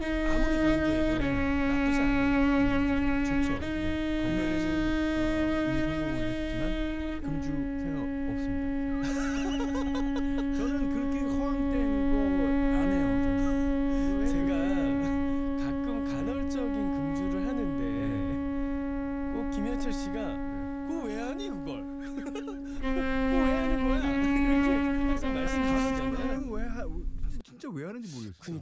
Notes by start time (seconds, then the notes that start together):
0.00 D#4
1.19 C#4
3.61 D#4
7.21 C#4
22.81 C4
24.01 C#4
25.21 C4